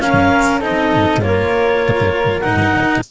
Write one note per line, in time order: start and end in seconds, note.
0.00 0.60 C#4
0.00 0.61 C#4
0.00 0.59 A#4
0.00 0.61 F5
0.59 1.21 C4
0.59 1.21 D#4
0.59 1.20 A4
0.59 1.22 D#5
1.21 2.42 A#3
1.21 2.42 F4
1.21 3.02 A#4
1.21 2.40 C#5
2.40 3.02 D#4
2.40 3.01 F#5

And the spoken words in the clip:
Schmerzmitteln, Tabletten ohne weiteres